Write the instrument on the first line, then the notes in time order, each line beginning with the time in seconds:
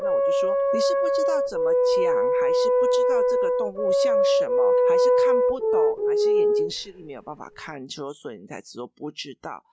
horn
0.00 C#5
1.52 B4
3.75 C#5
4.46 B4
5.59 A4
5.97 G#4